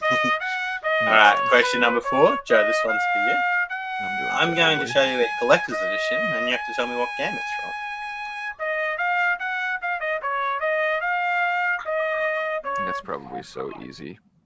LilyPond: \new Staff \with { instrumentName = "trumpet" } { \time 4/4 \tempo 4 = 147 dis''4 fis''4 dis''4 cis''4 | b'4 cis''4 dis''4 f''4~ | f''4 fis''2. | gis''2 dis''2 |
gis''1~ | gis''4 dis''4 f''4 fis''4 | f''8 dis''8 cis''4 dis''4 f''4~ | f''4 dis''2 cis''4 | }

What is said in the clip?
all right. Sense. question number four. Joe, this one's for you. I'm doing. I'm going to show you a collector's edition, and you have to tell me what game it's from. That's probably so easy,